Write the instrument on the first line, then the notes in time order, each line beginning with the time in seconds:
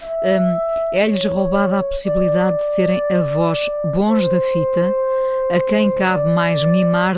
horn
0.00 E5
1.04 C#5
2.04 D5
4.07 C5
6.08 D5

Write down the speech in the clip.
Um, é-lhes roubada a possibilidade de serem avós bons da fita, a quem cabe mais mimar